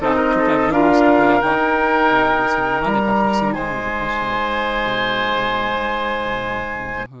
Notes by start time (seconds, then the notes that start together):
0.00 C4 D#4 A4 D#5
0.15 A#4
0.38 A4
0.70 D4 F4 A#4 F5
1.41 D#4 G5
2.83 G3 A#5
3.52 G#3 C5 G#5